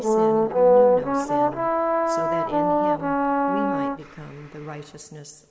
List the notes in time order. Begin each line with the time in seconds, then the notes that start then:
0.00 A3
0.51 B3
1.01 C#4
1.26 D4
1.52 E4
2.49 D4
2.98 C#4